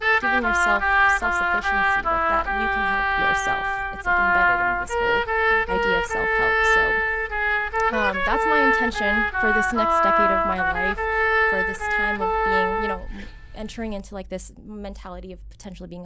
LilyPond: \new Staff \with { instrumentName = "oboe" } { \time 4/4 \tempo 4 = 148 a'8 g'8 f'4 g'4 f'4 | g'4 e'4 g'2~ | g'2 f'2 | ais'4 a'4 ais'4 a'4~ |
a'2 gis'4 a'8 b'8 | cis''8 a'4. gis'4 fis'4 | e'2 fis'8 gis'8 a'4~ | a'4 gis'4 a'2 | }